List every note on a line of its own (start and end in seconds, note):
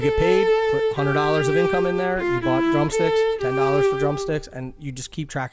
0.00 0.95 A4
0.95 2.16 G4
2.18 2.41 F4
2.41 2.89 E4
2.91 3.38 A4
3.38 4.35 G4